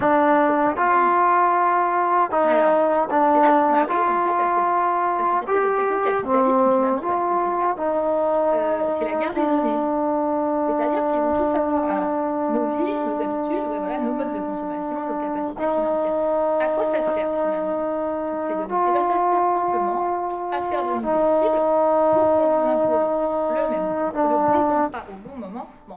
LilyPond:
\new Staff \with { instrumentName = "trombone" } { \time 4/4 \tempo 4 = 77 d'4 f'2 dis'4 | d'4 f'2 g'4 | c'4 f'4 dis'2 | d'1~ |
d'1 | dis'1 | f'2. dis'4~ | dis'2. d'4 | }